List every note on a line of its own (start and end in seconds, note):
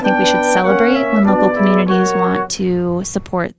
0.00 0.62 B3
0.00 0.64 D4
0.00 0.63 B4
0.00 0.64 G5
0.63 1.25 A#3
0.63 1.23 C#4
0.63 1.24 C#5
0.63 0.94 F#5
0.94 1.25 E5
1.23 1.87 B3
1.23 1.54 D4
1.23 1.55 F#4
1.23 1.86 D5
1.55 1.86 E4
1.55 1.87 G#4
1.86 2.49 F#3
1.86 2.50 F#4
1.86 2.50 A#4
1.86 2.48 C#5